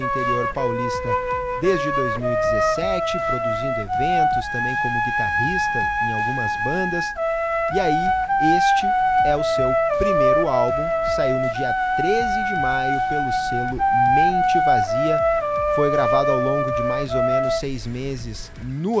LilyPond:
\new Staff \with { instrumentName = "flute" } { \time 4/4 \tempo 4 = 109 cis''4 b'2 cis''4 | dis''4 e''2 fis''4 | gis''1~ | gis''4 e''4 fis''4 g''4 |
fis''4 e''4 d''4 e''4~ | e''4 fis''2.~ | fis''4 g''4 fis''4 e''4 | d''2. e''4 | }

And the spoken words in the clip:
interior paulista desde 2017, produzindo eventos, também como guitarrista em algumas bandas. E aí, este é o seu primeiro álbum, saiu no dia 13 de maio pelo selo Mente Vazia. Foi gravado ao longo de mais ou menos seis meses no